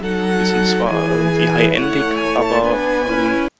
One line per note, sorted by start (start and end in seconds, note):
0.00 0.87 F#3
0.00 0.88 D#4
0.00 0.88 A4
0.00 0.86 F#5
0.86 1.77 E3
0.86 2.61 E4
0.86 1.74 G#4
0.86 1.73 G#5
1.74 2.64 A3
1.74 2.61 C#5
1.74 2.16 F#5
2.16 2.37 G#5
2.41 2.63 A5
2.61 3.07 B3
2.61 3.05 D4
2.61 3.48 B4
2.61 3.48 G#5
3.07 3.48 C#4
3.07 3.48 E4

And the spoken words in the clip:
die sind zwar irgendwie high-endig, aber ähm,